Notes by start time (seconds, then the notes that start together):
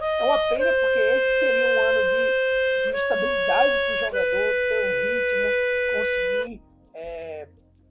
0.00 D#5
0.58 C5
2.93 C#5
4.12 B4